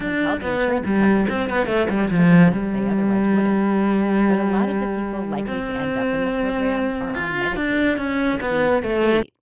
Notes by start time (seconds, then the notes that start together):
0.00 D4
0.41 B3
0.85 G3
1.29 C4
1.49 B3
1.66 A3
1.89 G3
2.10 F3
2.52 G3
5.47 C4
7.14 F4
7.55 D4
7.97 C#4
8.40 B3
8.82 A3